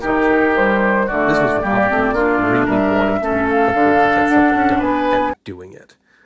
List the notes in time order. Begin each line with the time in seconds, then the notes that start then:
0.00 D#3 D#4 G4 A#4
0.55 G3 C5
1.06 D3 A3 F#4 D5
1.61 G3 A#3 G4
1.89 A3 C4
2.12 A#3 D4 F4
2.40 A3
2.65 G3 A#4 E5
3.20 A3 C#4 A4
3.49 F5
3.74 D3 D4
4.27 D4 F#5
4.54 C#4
4.78 B3 B4 G#5